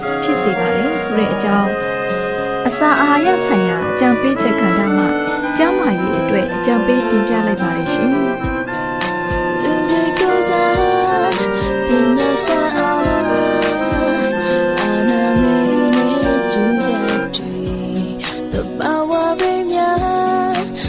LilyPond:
<<
  \new Staff \with { instrumentName = "trumpet" } { \time 4/4 \tempo 4 = 111 f''2 dis''2~ | dis''4 e''4 fis''4 d''4 | e''4 fis''4 g''2 | a''2 g''2 |
a''2. f''4 | g''8 a''16 ais''2~ ais''8. a''8~ | a''8 g''2 a''4.~ | a''2 g''2 | }
  \new Staff \with { instrumentName = "clarinet" } { \time 4/4 cis''2. c''4~ | c''4 cis''2 b'4 | a'2 b'4 c''4~ | c''1~ |
c''2. d''4~ | d''8 c''8 ais'8 c''4 d''8 e''8 f''8 | e''8 d''4 c''2~ c''8~ | c''4 d''2 c''8 ais'8 | }
  \new Staff \with { instrumentName = "clarinet" } { \time 4/4 gis'4 ais'2 gis'4~ | gis'2 fis'2 | e'4 d'2 e'4 | f'2 e'8 f'8 g'8 e'8 |
f'1~ | f'4 g'2~ g'8 f'8~ | f'4. e'4 f'4.~ | f'2. e'4 | }
  \new Staff \with { instrumentName = "bassoon" } { \time 4/4 cis'8 c'8 ais8 gis8 g4 gis4~ | gis4 cis'4 ais4 b4 | cis'4 d'4 b4 c'4 | f8 g8 a8 f8 c'8 d'8 e'8 c'8 |
f'4 f2 ais4~ | ais8 a8 g4 a8 ais8 c'8 d'8 | c'8 ais4 c'4 f4. | f'8 e'8 d'8 c'8 ais4 c'4 | }
>>